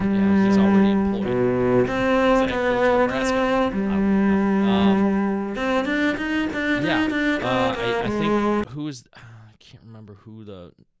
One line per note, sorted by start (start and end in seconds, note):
0.00 1.24 G3
1.24 1.86 B2
1.87 2.49 C4
2.49 3.09 B3
3.09 3.71 C4
3.72 5.55 G3
5.55 5.85 C4
5.85 6.16 D4
6.17 6.48 D#4
6.53 6.82 D4
6.82 7.10 D#4
7.10 7.41 D4
7.43 7.73 C4
7.73 8.04 A#3
8.04 8.64 G#3